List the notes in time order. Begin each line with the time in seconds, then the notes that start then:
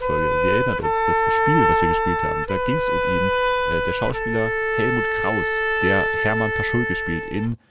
0.00 B4
0.82 A4
2.48 B4
4.12 A4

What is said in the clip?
Folge, wir erinnern uns, das Spiel, was wir gespielt haben, da ging es um ihn, äh, der Schauspieler Helmut Kraus, der Hermann Paschulke spielt in